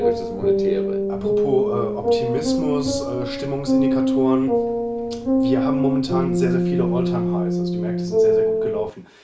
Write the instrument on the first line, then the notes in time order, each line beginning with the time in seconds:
tuba
0.00 A#3
0.41 G3
1.21 G#3
2.03 A#3
2.44 C4
2.85 C#4
3.66 C4
4.47 A#3
5.25 C4
6.09 F3
8.10 A3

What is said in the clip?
durch das Monetäre. Apropos äh, Optimismus, äh, Stimmungsindikatoren, wir haben momentan sehr, sehr viele All-Time-Highs. Also die Märkte sind sehr, sehr gut gelaufen.